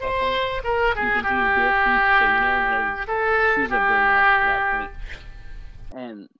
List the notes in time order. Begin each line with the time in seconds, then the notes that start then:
0.00 C5
0.64 A#4
0.95 G#4
1.22 G4
3.07 A4
3.70 G4